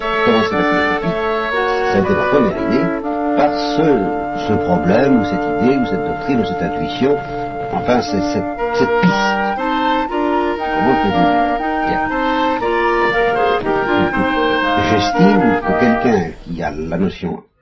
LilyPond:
<<
  \new Staff \with { instrumentName = "flute" } { \time 4/4 \tempo 4 = 119 e''4 fis''4 e''4 fis''4 | d''4 e''4 f''2~ | f''1~ | f''1~ |
f''2 g''4 a''4 | ais''4 g''4 f''4 g''4 | a''4 ais''4 f''4 g''4~ | g''4 f''2 dis''4 | }
  \new Staff \with { instrumentName = "oboe" } { \time 4/4 cis''4 d''4 cis''2 | b'4 a'2.~ | a'1~ | a'1~ |
a'4 ais'2 c''4 | ais'1 | c''4 d''4. c''8 ais'4 | c''2 ais'8 gis'8 g'4 | }
  \new Staff \with { instrumentName = "clarinet" } { \time 4/4 a'2. fis'4~ | fis'4 e'4 d'2~ | d'1~ | d'1~ |
d'2. dis'4 | f'4 dis'4 ais4 dis'4~ | dis'4 f'4 ais'8 gis'8 g'8 f'8 | dis'2 d'4 ais4 | }
  \new Staff \with { instrumentName = "bassoon" } { \time 4/4 a4 d'4 a4 ais4 | b4 cis'4 d'2 | d1~ | d1 |
d'4 ais4 g4 c'4 | d'4 dis'4 d'4 dis'4 | c'4 ais2 dis'8 d'8 | c'8 ais8 gis4 ais4 dis4 | }
>>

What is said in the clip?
commencer la philosophie. Ça a été ma première idée par ce, ce problème ou cette idée ou cette doctrine ou cette intuition. Enfin, c'est cette piste. Tu comprends ce que je veux dire Bien. J'estime que quelqu'un qui a la notion